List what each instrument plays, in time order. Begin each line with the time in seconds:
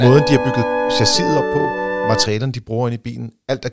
0.00 tuba B3, trombone D4, horn B4, trumpet G#5
1.13 tuba F#3, horn A4, trumpet A5
1.70 horn B4